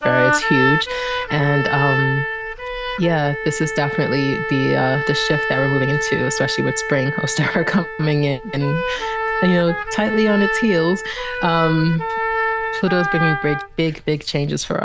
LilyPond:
\new Staff \with { instrumentName = "oboe" } { \time 4/4 \tempo 4 = 140 d'4 a'4 b'4 a'4~ | a'2 b'4 a'4~ | a'1~ | a'1~ |
a'1 | b'4 a'4. gis'8 a'4~ | a'2 b'2 | a'2 g'2 | }